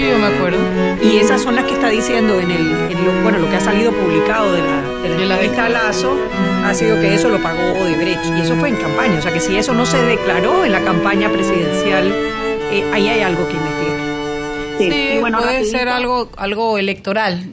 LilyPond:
<<
  \new Staff \with { instrumentName = "violin" } { \time 4/4 \tempo 4 = 124 e''4 dis''8 cis''8 b'4 cis''4 | dis''8 e''8 fis''4 cis''4 dis''4 | b'4 cis''4 dis''2~ | dis''4 e''4 g''4 fis''4 |
gis''2 fis''2 | e''4 d''2 cis''4 | d''4 e''4 fis''2~ | fis''1 | }
  \new Staff \with { instrumentName = "violin" } { \time 4/4 gis'4 fis'8 a'8 gis'4 fis'4~ | fis'4. gis'8 ais'2 | gis'4 fis'2. | b'1~ |
b'2 c''4 b'4~ | b'2. a'4~ | a'1~ | a'1 | }
  \new Staff \with { instrumentName = "viola" } { \time 4/4 cis'8 b8 a8 cis'8 e'8 dis'8 cis'4 | b2 fis'8 e'8 dis'4~ | dis'4 cis'4 b2 | fis'4 b4 e'4. dis'8 |
e'2. dis'4 | g'4 fis'4 e'2 | d'4. cis'8 d'2~ | d'1 | }
  \new Staff \with { instrumentName = "cello" } { \time 4/4 cis4 fis4 gis4 ais4 | b4 dis8 e8 fis4 g4 | gis4 ais4 b2~ | b8 a8 g8 fis8 e4 b4 |
e'4 e4 a4 b4 | e4 b8 a8 gis4 a8 g8 | fis8 d8 a4 d2~ | d1 | }
>>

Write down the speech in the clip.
Sí, yo me acuerdo. Y esas son las que está diciendo en el, en lo, bueno, lo que ha salido publicado de la, de la de entrevista la a Lazo, uh -huh. ha sido que eso lo pagó Odebrecht. Y eso fue en campaña. O sea que si eso no se declaró en la campaña presidencial, eh, ahí hay algo que investigar. Sí, bueno, puede rapidito, ser algo algo electoral.